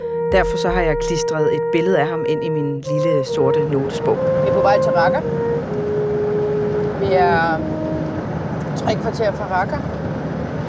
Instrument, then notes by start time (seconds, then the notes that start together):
horn
0.00 A#4
2.84 C5
3.26 A#4
3.68 G#4
3.91 A#4
4.13 C5
5.21 A#4
5.66 G#4
6.96 G4
7.39 D#4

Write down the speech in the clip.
Derfor så har jeg klistret et billede af ham ind i min lille sorte notesbog. Vi er på vej til Raqqa. Vi er tre kvarter fra Raqqa.